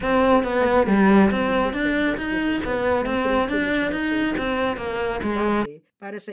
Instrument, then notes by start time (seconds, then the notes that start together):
cello
0.01 C4
0.43 B3
0.86 G3
1.30 C4
1.73 D4
2.17 D#4
2.64 B3
3.05 C4
3.48 D4
3.91 D#4
4.37 C4
4.76 A#3
5.22 G#3